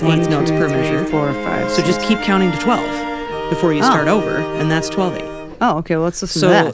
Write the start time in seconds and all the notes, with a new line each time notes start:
0.00 D#3 D#4 G4 D#5
1.09 G#3 C5 F5
2.17 A#3 D4 A#4
3.30 D#3 G4 D#5